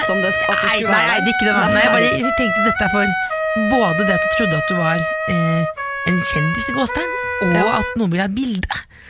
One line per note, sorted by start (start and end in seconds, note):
0.00 0.83 D#5
0.83 1.11 E5
1.11 1.64 F#5
1.64 2.19 D#5
2.22 2.75 E5
2.75 3.29 F#5
3.29 5.76 D#5
5.76 6.86 C#5
6.87 7.97 B4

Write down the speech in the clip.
Som det, at det nei, nei, jeg eide ikke det. Nei, jeg bare tenkte dette er for både det at du trodde at du var eh, en kjendis i gåstein, og Ja. at noen ville ha et bilde,